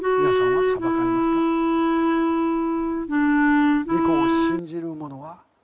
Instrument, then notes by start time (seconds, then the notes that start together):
clarinet
0.00 F#4
0.78 E4
3.08 D4
3.85 E4